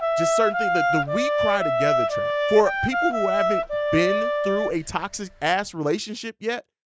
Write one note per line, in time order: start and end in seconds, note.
0.00 0.52 E5
0.52 1.04 F5
1.06 1.58 D5
1.58 2.09 E5
2.09 2.62 D5
2.64 2.90 G5
2.91 3.12 F5
3.12 3.64 E5
3.69 4.73 D5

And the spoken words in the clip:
just certain things, the, the We Cry Together track, for people who haven't been through a toxic ass relationship yet,